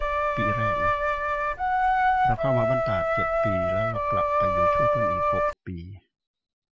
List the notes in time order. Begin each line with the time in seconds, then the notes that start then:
0.00 D5
1.56 F#5
2.37 E5
3.94 D5